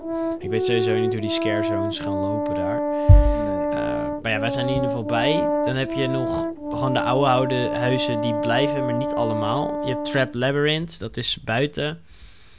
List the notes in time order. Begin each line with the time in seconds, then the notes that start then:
0.00 E4
0.41 F#4
1.17 E4
1.94 D4
4.25 C#4
4.99 D4
5.78 E4
6.55 D4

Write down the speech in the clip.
Ik weet sowieso niet hoe die scare zones gaan lopen daar. Nee. Maar ja, wij zijn in ieder geval bij. Dan heb je nog gewoon de oude oude huizen die blijven, maar niet allemaal. Je hebt Trap Labyrinth, dat is buiten.